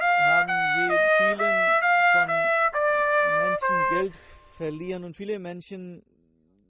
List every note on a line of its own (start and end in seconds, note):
0.00 0.45 F5
0.47 0.89 F#5
0.89 1.34 D#5
1.38 1.81 E5
1.81 2.26 F5
2.27 2.72 E5
2.73 3.61 D5
3.61 4.06 C5